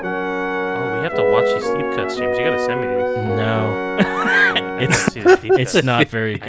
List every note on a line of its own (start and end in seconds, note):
0.00 1.09 F#3
0.00 1.08 C#4
0.00 1.08 A#4
0.00 1.08 F#5
1.08 1.61 G#3
1.08 1.62 B3
1.08 1.62 B4
1.08 1.61 E5
1.61 2.15 A#3
1.61 2.16 C#4
1.61 3.50 F#4
1.61 2.01 C#5
2.02 2.15 E5
2.16 3.24 B3
2.16 2.68 D#5
2.68 2.95 B4
2.97 5.14 F#5
3.26 3.53 A#3
3.26 5.15 C#4
3.50 5.15 F#3
3.50 5.13 A#4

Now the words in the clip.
Oh, we have to watch these deep cuts, James. You got to send me these. No, Yeah, I It's- gotta see the deep it's cuts. not very good.